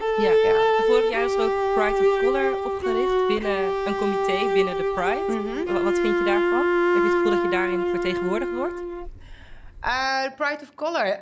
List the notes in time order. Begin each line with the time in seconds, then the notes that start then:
0.00 A4
1.14 G4
2.81 F#4
3.42 G4
5.64 F4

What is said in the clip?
Ja. ja. En vorig jaar is er ook Pride of Color opgericht binnen een comité binnen de Pride. Mm -hmm. Wat vind je daarvan? Heb je het gevoel dat je daarin vertegenwoordigd wordt? Pride of Color.